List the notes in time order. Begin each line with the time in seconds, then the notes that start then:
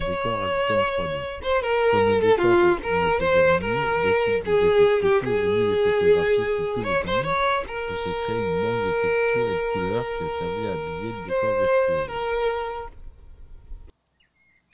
0.00 C#5
1.42 C5
1.62 A#4
2.21 A4
2.37 F4
2.83 A#4
3.20 C5
3.61 A#4
4.45 G#4
5.02 G4
5.25 G#4
6.83 C#5
7.06 C5
7.23 C#5
7.67 A#4
11.28 C5
12.07 A#4